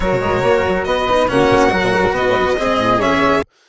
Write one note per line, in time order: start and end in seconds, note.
0.00 0.20 F#3
0.00 1.08 F#4
0.00 0.87 A#4
0.00 0.84 C#5
0.20 0.41 G#3
0.43 0.64 A#3
0.67 0.85 F#3
0.84 1.28 B3
0.84 1.30 B4
0.84 1.27 D#5
1.11 1.28 D#4
1.28 1.71 A#3
1.28 1.69 C#4
1.28 1.73 F#4
1.28 2.15 F#5
1.69 2.11 F#3
1.69 2.55 F#4
1.69 2.12 A#4
2.11 2.54 B3
2.11 2.55 B4
2.11 3.01 D#5
2.57 2.98 C4
2.57 3.42 G#4
2.57 2.99 D#5
2.98 3.41 C#4
2.98 3.42 C#5
2.98 3.43 E5